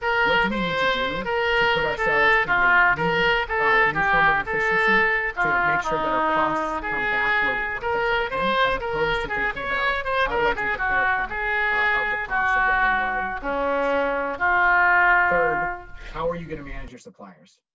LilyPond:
\new Staff \with { instrumentName = "oboe" } { \time 4/4 \tempo 4 = 121 ais'4 c''4. ais'4. | a'4 f'4 ais'4 a'4 | g'4 a'4.~ a'16 f'4 dis'16~ | dis'4.~ dis'16 gis'2 ais'16~ |
ais'8. c''4 ais'4 gis'8 cis''8.~ | cis''16 c''8 ais'8 gis'8 fis'4 gis'4~ gis'16~ | gis'8. fis'2~ fis'16 cis'4~ | cis'4 f'2. | }